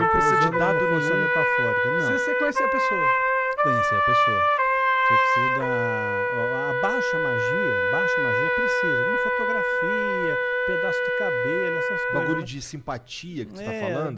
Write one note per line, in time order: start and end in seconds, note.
0.00 0.51 A4
0.52 2.55 B4
2.55 3.56 C5
3.57 4.58 D5
4.58 5.60 C5
5.61 12.47 B4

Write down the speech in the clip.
Não precisa de usando dado como força nenhum. metafórica. Não, Se você conhecer a pessoa. conhecer a pessoa. Você precisa da. A a baixa magia, baixa magia precisa de uma fotografia, pedaço de cabelo, essas coisas. Bagulho né? de simpatia que tu É, tá falando?